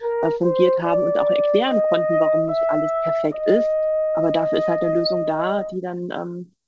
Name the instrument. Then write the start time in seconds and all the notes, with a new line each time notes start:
horn
0.00 A#4
0.41 C5
0.83 D5
1.66 D#5
2.48 E5
3.31 D#5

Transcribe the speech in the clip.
äh, fungiert haben und auch erklären konnten, warum nicht alles perfekt ist. Aber dafür ist halt eine Lösung da, die dann ähm,